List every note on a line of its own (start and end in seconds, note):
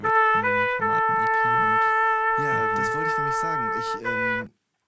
0.03 0.43 A4
0.43 0.80 B4
0.80 4.04 A4
4.04 4.44 B4